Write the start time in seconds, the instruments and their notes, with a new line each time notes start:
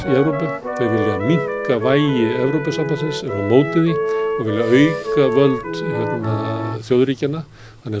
0.00 tuba A#3, trombone C#4, horn C#5, trumpet F#5
0.31 trumpet E5
0.61 tuba B3, trombone F#4, horn B4, trumpet D5
0.92 tuba A3
1.19 tuba G#3, trombone E4, trumpet E5
1.47 trumpet D5
1.78 tuba A3, horn A4, trumpet C#5
2.07 tuba G#3, trumpet B4
2.39 tuba F#3
2.67 tuba E3, horn G#4
2.96 tuba F#3, horn A4
3.27 tuba G#3, horn B4, trumpet E5
3.54 tuba E3, horn G#4
3.85 tuba A3, horn A4, trumpet C#5
4.45 horn B4, trumpet D5
4.74 tuba G#3
5.03 tuba A3, horn A4, trumpet C#5
5.62 tuba E3, horn G#4, trumpet B4
5.90 trombone D4
6.19 tuba A2, trombone C#4, horn E4, trumpet A4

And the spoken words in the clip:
í Európu. Þau vilja minka vægi Európa-sambansins, eru á mótið í og vilja auka völd hérna, þjóðuríkjana. Þannig